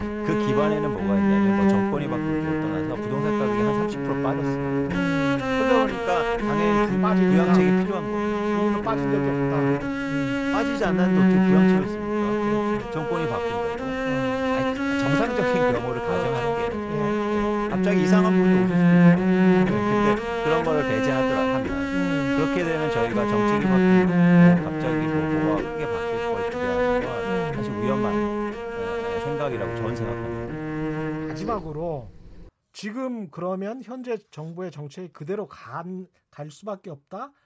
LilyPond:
\new Staff \with { instrumentName = "cello" } { \time 4/4 \tempo 4 = 61 gis4 g4 dis4 gis4 | cis4 cis'8 c'8 ais8 gis8 fis4 | gis4 cis4 cis'4 fis4 | gis4 ais4 c'4 cis'8 b8 |
ais4 gis4 fis4 f8 fis8 | gis8 ais8 c'4 cis'4 ais8 gis8 | fis8 f8 dis4 ais4 b8 ais8 | gis4 ais4 ais,4 dis4 | }